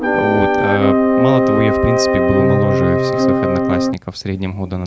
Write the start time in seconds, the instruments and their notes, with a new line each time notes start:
0.00 tuba B3, trombone D4, horn G4, trumpet G5
0.77 tuba C4, trombone C4, trumpet D#5
2.37 tuba C3
3.17 tuba C4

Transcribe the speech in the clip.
Вот. А, мало того, я, в принципе, был моложе всех своих одноклассников в среднем года на